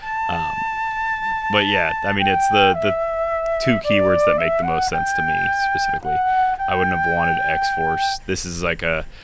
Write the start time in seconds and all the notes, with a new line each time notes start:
0.00 A5
2.19 G5
2.73 E5
3.83 D5
4.37 E5
4.62 F#5
4.92 G5
6.02 F#5
6.57 G5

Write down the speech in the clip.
um, but yeah, I mean it's the the two keywords that make the most sense to me specifically. I wouldn't have wanted X Force. This is like a,